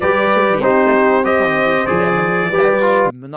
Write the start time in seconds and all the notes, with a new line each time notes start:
0.00 G3 G4 B4 D5
0.60 C4 D#4 G4 C5
1.23 G4 C5 D#5
1.86 F3 G#4 D5
2.49 G3 G4 B4
2.82 F4